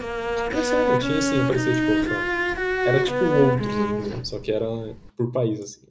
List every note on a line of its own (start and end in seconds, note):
0.00 0.51 A#3
0.53 1.01 B3
1.01 1.52 C#4
1.55 2.06 D#4
2.06 2.56 F4
2.56 3.07 F#4
3.07 3.58 B3
3.58 4.09 G#3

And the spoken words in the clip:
É sério, tinha assim, aparecia tipo, só. Era tipo outros, entendeu? Só que era por país, assim.